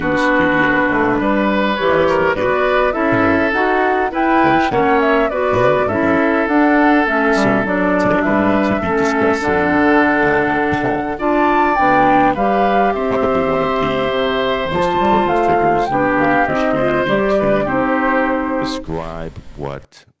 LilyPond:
<<
  \new Staff \with { instrumentName = "flute" } { \time 4/4 \tempo 4 = 102 b'2. cis''4 | d''4 e''4 fis''4 g''4 | fis''8 e''8 d''4 e''4 fis''4 | e''4 d''4 e''2 |
fis''2. a''4 | g''4 f''4 e''2~ | e''4 a''4 f''4 g''8 f''8 | dis''4 d''4 c''2 | }
  \new Staff \with { instrumentName = "oboe" } { \time 4/4 fis'2 b'4. ais'8 | b'4 a'2 b'4 | cis''4 b'4 a'2~ | a'2 b'4 a'4~ |
a'2. d''4~ | d''4 b'4 c''2~ | c''2. g'4~ | g'8 c''4 b'8 g'2 | }
  \new Staff \with { instrumentName = "clarinet" } { \time 4/4 d'2. g'4 | fis'4 e'4 fis'4 e'4 | cis'4 fis'4 e'4 d'4 | cis'4 d'2 cis'4 |
d'2. f'4 | d'4 g'2.~ | g'4 f'2 d'4 | dis'8 f'8 g'4 dis'2 | }
  \new Staff \with { instrumentName = "bassoon" } { \time 4/4 b4. a8 g4 e4 | b4 cis'4 dis'4 e'4 | ais4 b4 cis'4 d'4 | a8 g8 fis4 g4 a4 |
d2. d'4 | b4 g4 c'2 | c4 f8 g8 a4 b4 | c'4 g4 c'2 | }
>>